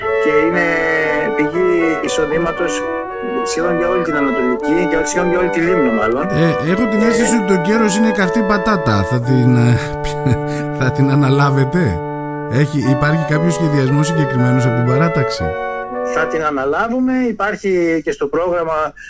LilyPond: <<
  \new Staff \with { instrumentName = "trumpet" } { \time 4/4 \tempo 4 = 117 e''4 fis''2 e''4 | d''2 cis''4 d''4 | e''4 fis''4 g''8 fis''8 e''4 | d''4 e''4 fis''4 gis''4 |
a''2 fis''2~ | fis''1~ | fis''4 a''4 b''4 a''4 | fis''4 e''4 fis''4 d''4 | }
  \new Staff \with { instrumentName = "horn" } { \time 4/4 cis''4 d''2~ d''8 cis''8~ | cis''8 b'16 ais'16 b'4 ais'4 b'4 | a'2 b'4 cis''4 | b'4 a'2 b'4 |
cis''2 a'2~ | a'1~ | a'4 d''2 cis''4 | d''4 cis''2 b'4 | }
  \new Staff \with { instrumentName = "trombone" } { \time 4/4 a'2 d'4 e'8 fis'8 | b8 fis8 fis'2. | e'4 d'2 a'8 g'8 | fis'4 e'4 d'2 |
e'2 d'2~ | d'1~ | d'4 fis'4 gis'4 a'4~ | a'2 fis'2 | }
  \new Staff \with { instrumentName = "tuba" } { \time 4/4 a4 d'8 cis'8 b8 a8 gis8 ais8 | b8 cis'8 d'8 e'8 fis'4 b4 | cis'4 d'4 g4 a4 | b4 cis'4 d'4 b4 |
a2 d2~ | d1~ | d4 d'8 cis'8 b4 a8 g8 | fis8 e8 a4 ais4 b4 | }
>>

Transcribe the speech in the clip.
και είναι πηγή εισοδήματος σχεδόν για όλη την Ανατολική και σχεδόν για όλη τη Λίμνο μάλλον. Ε, έχω την αίσθηση ότι το κέρος είναι καυτή πατάτα. Θα την, ε, θα την αναλάβετε; Έχει, υπάρχει κάποιος σχεδιασμός συγκεκριμένος από την παράταξη; Θα την αναλάβουμε. Υπάρχει και στο πρόγραμμα